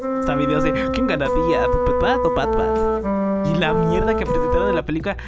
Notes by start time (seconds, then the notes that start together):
0.00 C4
1.22 B3
2.41 A3
3.02 G3
3.63 A3
4.24 B3